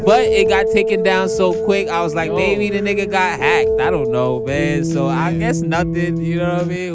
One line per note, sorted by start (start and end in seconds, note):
0.00 2.23 A3
2.23 3.36 G#3
3.39 4.52 A3
4.53 6.76 E3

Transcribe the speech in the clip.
But it got taken down so quick. I was like, Yo. maybe the nigga got hacked. I don't know, man. So I guess nothing. You know what I mean?